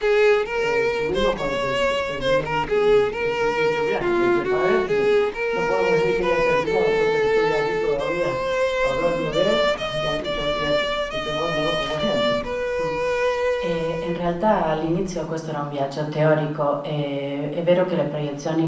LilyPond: \new Staff \with { instrumentName = "violin" } { \time 4/4 \tempo 4 = 135 gis'4 ais'4. c''8 cis''4~ | cis''4 c''8 ais'8 gis'4 ais'4~ | ais'4 f'4 fis'4 gis'4 | ais'2 b'4 a'4~ |
a'2 c''2~ | c''4 d''4 dis''4 d''4~ | d''4 dis''2 d''4 | b'1 | }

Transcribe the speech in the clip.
eh, tuvimos cuando te- terminó este dicho viaje, entre paréntesis no podemos decir que haya terminado, puesto que estoy aquí todavía hablando de él y, y, y- tomándolo como ejemplo. Mm. E in realtà all'inizio questo era un viaggio teorico e è vero che le proiezioni